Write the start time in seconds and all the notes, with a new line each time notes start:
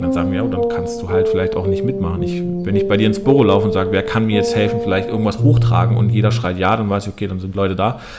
0.00 C4
0.53 A#3
1.09 A3
1.62 G3
2.16 F3
2.71 G3
3.23 A3
4.31 A#3
5.37 A#2